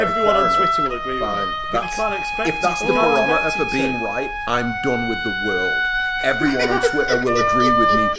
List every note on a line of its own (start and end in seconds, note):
0.00 0.89 E5
0.89 1.80 D#5
1.81 4.53 G#5
4.53 7.26 F#5
7.26 8.16 D5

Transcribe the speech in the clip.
everyone on est Twitter will agree Fine. with me. But you can't expect. if that's you the can't barometer for being to. right, I'm done with the world. Everyone on Twitter will agree with me.